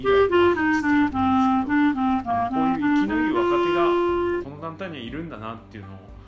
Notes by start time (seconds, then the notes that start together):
0.03 G4
0.29 F4
0.55 D#4
0.81 D4
1.11 C4
1.66 D4
1.94 C4
2.24 A#3
2.49 C4
2.79 D4
3.06 D#4
3.32 F4